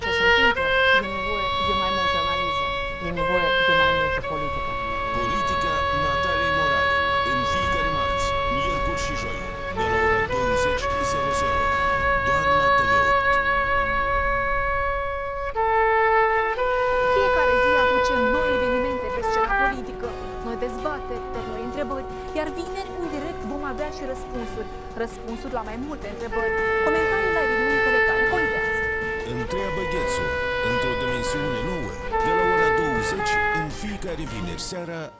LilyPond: \new Staff \with { instrumentName = "oboe" } { \time 4/4 \tempo 4 = 57 ais'8 c''8 cis''2 c''4 | cis''1~ | cis''4~ cis''16 a'8 b'8 cis''4.~ cis''16~ | cis''2~ cis''8. a'4 b'16~ |
b'2~ b'16 a'16 g'16 fis'4~ fis'16~ | fis'1~ | fis'4 a'2. | b'2~ b'8 a'4 gis'8 | }